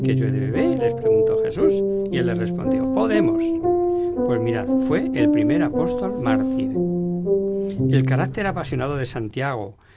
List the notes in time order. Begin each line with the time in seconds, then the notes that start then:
0.00 C3
0.53 C4
0.78 A#3
1.02 A3
1.58 G3
2.10 F3
2.64 C4
3.10 E4
3.63 F4
4.16 B3
4.66 C4
5.17 D4
5.73 B3
6.24 C4
6.73 F3
7.25 G3
7.77 C3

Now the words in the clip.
que yo he de beber? les preguntó Jesús, y él le respondió, Podemos. Pues mirad, fue el primer apóstol mártir. El carácter apasionado de Santiago